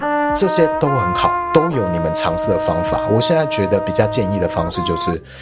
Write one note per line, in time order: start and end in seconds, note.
0.00 0.41 D4
0.41 0.84 D#4
0.85 1.71 F4
1.72 4.72 D#4
4.73 5.14 F4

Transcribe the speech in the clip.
这些都很好，都有你们尝试的方法。我现在觉得比较建议的方式就是，